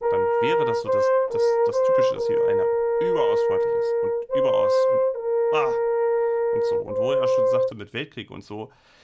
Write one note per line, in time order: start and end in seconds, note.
0.01 0.85 A#4
0.85 1.28 C5
1.30 1.72 A#4
1.72 2.15 C5
2.16 4.29 A#4
4.29 5.14 C5
5.14 6.86 A#4
6.87 7.72 C5